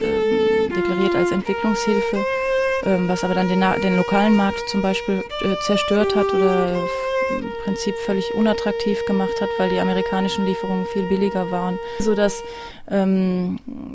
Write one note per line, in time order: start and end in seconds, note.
0.00 0.70 A4
0.70 1.40 F4
1.45 2.13 A#4
2.13 2.82 C5
2.82 5.29 A#4
5.30 5.98 D5
5.98 6.69 G4
6.73 7.41 C5
7.41 12.70 A#4